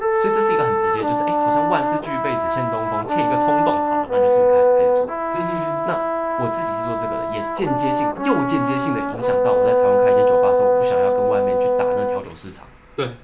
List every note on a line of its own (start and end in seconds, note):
0.00 1.01 A4
1.01 2.02 D4
2.03 3.05 E4
3.08 4.07 D4
4.07 5.07 B3
5.07 7.61 E4
7.64 8.15 D4
8.16 9.18 C#4
9.18 12.23 B3